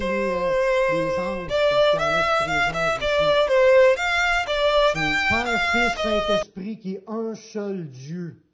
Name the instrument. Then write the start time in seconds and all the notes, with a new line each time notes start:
violin
0.00 C5
1.49 D5
1.98 E5
2.47 F5
2.73 E5
3.00 D5
3.48 C5
3.96 F5
4.46 D5
4.94 G5
5.45 F5
5.96 D#5